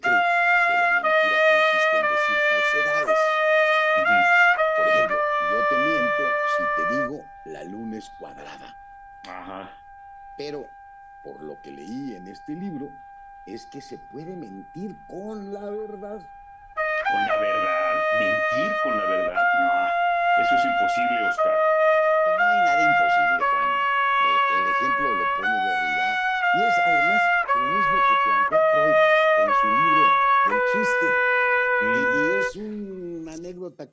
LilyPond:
\new Staff \with { instrumentName = "trumpet" } { \time 4/4 \tempo 4 = 59 f''4 dis''4 d''4 dis''4 | f''8 dis''8 d''2 g''4~ | g''1~ | g''1~ |
g''8 dis''16 g''16 dis''2 f''4~ | f''4 dis''4 f''4 cis''4~ | cis''4 fis''4 f''4 cis''4 | dis''4 cis''4 b'2 | }